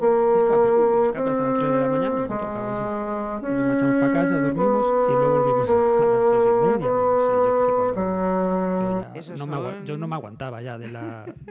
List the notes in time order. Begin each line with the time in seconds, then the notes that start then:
0.00 A#3
1.15 C4
2.28 G#3
3.41 C#4
4.56 B3
5.66 A#3
6.80 B3
7.95 F#3